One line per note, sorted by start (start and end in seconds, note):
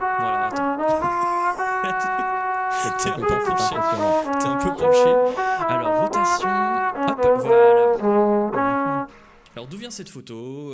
0.00 0.51 F#4
0.51 0.78 C#4
0.78 1.01 D#4
1.01 1.54 F4
1.58 3.18 F#4
3.22 3.45 G#4
3.45 3.72 F#4
3.74 3.98 E4
3.98 4.24 D#4
4.24 4.78 C#4
4.80 5.34 B3
5.36 5.60 F#4
5.60 5.84 E4
5.84 6.10 D#4
6.13 6.39 F4
6.40 6.94 F#4
6.95 7.16 C#4
7.16 7.43 B3
7.45 7.99 A#3
7.99 8.53 G#3
8.54 9.08 C#4